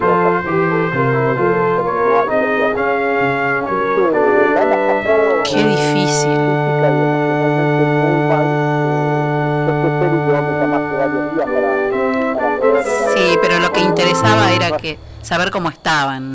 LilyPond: <<
  \new Staff \with { instrumentName = "trumpet" } { \time 4/4 \tempo 4 = 131 c''1 | cis''4 dis''4 f''2 | cis''4 d''4 e''2 | fis''1~ |
fis''1~ | fis''1~ | fis''4 d''4 e''4 d''8 e''16 f''16 | e''8 d''8 c''4 b'8 a'4. | }
  \new Staff \with { instrumentName = "horn" } { \time 4/4 a'4 g'8 a'8 ais'4 a'4 | ais'4 gis'2. | ais'4 fis'4 b'4 a'4~ | a'1~ |
a'1~ | a'1~ | a'4 g'4. e'8 gis'8 a'8 | b'4. a'8 gis'4 e'4 | }
  \new Staff \with { instrumentName = "trombone" } { \time 4/4 f'4 g'4 f'8 e'8 f'4~ | f'4 dis'4 cis'2~ | cis'4 d'2 cis'4 | d'1~ |
d'1~ | d'1~ | d'2 c'4 d'8 c'8 | b8 e'4. d'8 c'4. | }
  \new Staff \with { instrumentName = "tuba" } { \time 4/4 f4 e4 c4 f4 | ais4 c'4 cis'4 cis4 | fis4 b8 a8 g4 a4 | d1~ |
d1~ | d2. d'4~ | d'4 b4 c'4 b8 a8 | gis4 a4 e4 a,4 | }
>>